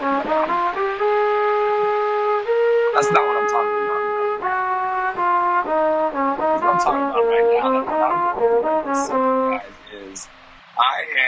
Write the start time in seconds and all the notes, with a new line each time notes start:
0.00 C#4
0.25 D#4
0.48 F4
0.75 G4
0.98 G#4
2.45 A#4
2.92 G#4
4.42 F#4
5.16 F4
5.66 D#4
6.13 C#4
6.40 D#4
6.61 F4
6.90 C#4
7.13 A#3
7.60 C4
7.90 D#4
8.09 F4
8.39 A#3
8.62 D#4
8.84 C#4
9.11 C4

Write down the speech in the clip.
But um, that's not what I'm talking about right now. Because what I'm talking about right now, like what I'm going through right this second, guys, is I